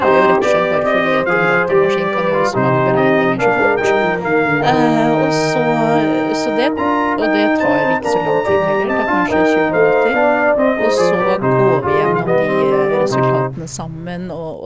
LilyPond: <<
  \new Staff \with { instrumentName = "trumpet" } { \time 4/4 \tempo 4 = 142 c''4 d''4 dis''4 f''4 | d''2 c''4 dis''4 | f''4 g''4 f''4 g''4~ | g''1 |
ais''4 g''4 a''4 ais''4~ | ais''4 a''4 g''4 f''4~ | f''4 dis''4 d''4 c''4 | d''8 dis''16 f''16 dis''4 d''4 c''4 | }
  \new Staff \with { instrumentName = "horn" } { \time 4/4 g'4 d''4. c''4.~ | c''4 b'4 g'2 | ais'1~ | ais'1~ |
ais'2 c''4 ais'8 c''8 | d''4 dis''8 f''8 ais'4 c''4 | d''4. c''4 b'8 g'4 | gis'4 g'2. | }
  \new Staff \with { instrumentName = "trombone" } { \time 4/4 dis'4 g'2 gis'4 | g'4. f'8 dis'2 | d'4 dis'4 ais4 dis'4~ | dis'1 |
f'4 dis'2 d'4 | g'4. f'8 dis'2 | d'4 c'8 dis'8 gis'8 g'8 dis'4 | f'4 b8 c'4 b8 dis'4 | }
  \new Staff \with { instrumentName = "tuba" } { \time 4/4 c'4 b4 c'4 f4 | g2 c4 c'4 | ais8 gis8 g8 f8 dis8 d8 dis4~ | dis2 dis'2 |
d'4 dis'4 d'8 c'8 ais8 a8 | g4 c'8 d'8 dis'4 a4 | b4 c'8 gis8 f8 g8 c4 | g8 f8 g2 c4 | }
>>